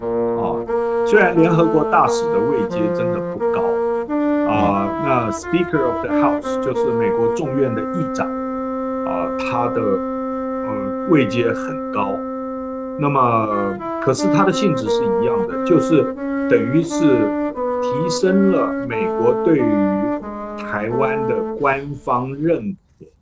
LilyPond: \new Staff \with { instrumentName = "bassoon" } { \time 4/4 \tempo 4 = 89 ais,4 ais4 a4 ais4 | f4 ais4 d'4 e'4 | f'8 e'8 d'8 c'8 ais4 c'4~ | c'1~ |
c'1 | f'8 e'8 d'8 c'8 ais4 c'4 | cis'4 d'4 b4 cis'4 | a4 d'4 gis4 a4 | }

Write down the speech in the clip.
啊。虽然联合国大使的位阶真的不高 啊、呃，那 Speaker of the House 就是美国众院的议长 啊、呃，他的呃位阶很高。那么，可是它的性质是一样的，就是等于是提升了美国对于台湾的官方认可